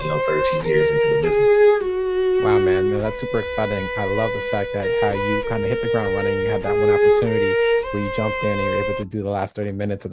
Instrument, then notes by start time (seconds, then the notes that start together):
viola
0.00 C5
0.63 A#4
1.23 G#4
1.79 F#4
3.03 B4
4.82 A#4
5.13 B4
5.43 A#4
6.63 G#4
7.26 A#4
7.83 C5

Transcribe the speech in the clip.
You know, 13 years into the business. Wow, man, no, that's super exciting. I love the fact that how you kind of hit the ground running. You had that one opportunity where you jumped in and you were able to do the last 30 minutes of